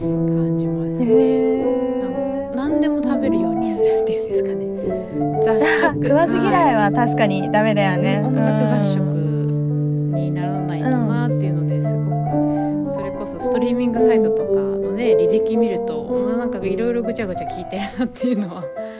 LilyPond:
\new Staff \with { instrumentName = "tuba" } { \time 4/4 \tempo 4 = 112 e2 a4 b4 | cis'4 d'4 e'4 a4 | g4 fis8 d8 a4 d4~ | d1~ |
d1~ | d2. d'4 | cis'4 b4 a4 g4 | a4 ais4 b4 fis4 | }